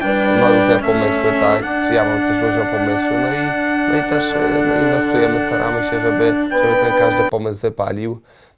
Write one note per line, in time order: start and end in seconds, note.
0.00 0.82 G3
0.00 0.79 D4
0.00 0.83 B4
0.00 0.81 G5
0.79 1.62 A3
0.79 1.60 C#4
0.79 6.51 A4
0.79 1.61 E5
1.60 7.28 D4
1.60 4.05 D4
1.60 6.48 F#5
4.08 5.68 D3
5.68 6.49 D4
6.50 7.29 B3
6.50 7.29 B4
6.50 7.29 G5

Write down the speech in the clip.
ma różne pomysły, tak, czy ja mam też różne pomysły, no i, no i też y, no inwestujemy, staramy się, żeby, żeby ten każdy pomysł wypalił,